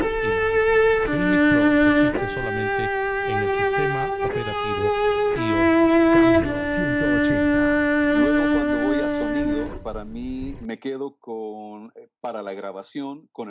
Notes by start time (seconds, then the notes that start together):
0.00 A4
1.06 D4
2.16 G4
4.31 G#4
5.35 E4
6.44 D4